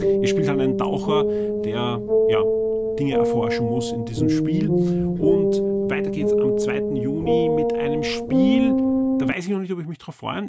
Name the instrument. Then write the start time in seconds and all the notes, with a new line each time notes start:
tuba
0.00 G3
1.04 G#3
2.07 A3
3.10 A#3
4.17 D#3
4.67 F3
5.21 G3
6.18 G#3
7.25 A#3
8.30 C4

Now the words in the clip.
es spielt halt einen Taucher, der, ja, Dinge erforschen muss in diesem Spiel. Und weiter geht's am 2. Juni mit einem Spiel, da weiß ich noch nicht, ob ich mich drauf freuen.